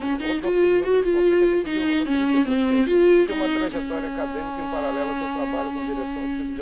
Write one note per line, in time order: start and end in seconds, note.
0.00 0.20 C#4
0.20 0.40 D#4
0.44 0.83 F4
0.83 1.03 F#4
1.03 1.64 F4
1.65 2.05 D#4
2.05 2.45 C#4
2.45 2.86 C4
2.86 3.27 F4
3.28 3.69 D#4
3.72 6.59 C#4